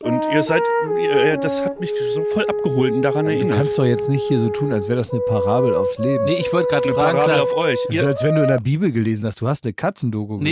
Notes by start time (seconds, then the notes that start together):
0.02 D#4
0.46 A#4
0.86 G#4
1.31 C#4
1.76 G#4
5.09 B4
5.96 C#5
6.39 B4
7.96 C#5
8.16 D#5